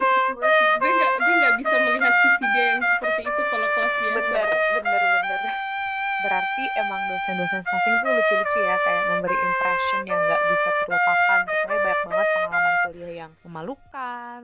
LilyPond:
\new Staff \with { instrumentName = "trumpet" } { \time 4/4 \tempo 4 = 149 c''4 dis''4 c''4 f''4 | dis''4 f''4 g''4 f''8 dis''8 | d''2. dis''4 | f''4 g''2.~ |
g''2. f''4 | dis''4 d''2 c''4~ | c''4 d''2 f''4~ | f''8 dis''8 d''4 dis''4 f''4 | }